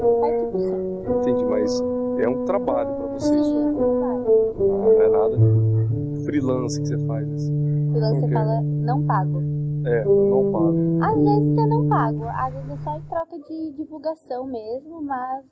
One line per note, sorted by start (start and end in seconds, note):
0.00 0.52 A#3
0.52 1.05 F#3
1.06 2.67 B3
2.67 3.20 C#4
3.20 3.74 D4
3.77 4.24 B3
4.24 4.51 A3
4.58 4.81 G3
4.81 5.35 A3
5.35 5.89 A2
5.89 10.03 D3
10.03 10.54 G3
10.54 11.07 E3
11.12 12.19 D3